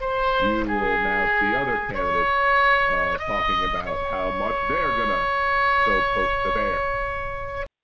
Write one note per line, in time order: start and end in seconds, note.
0.00 0.64 C5
0.67 1.94 G#4
1.94 3.19 C#5
3.19 3.82 D#5
3.85 7.67 C#5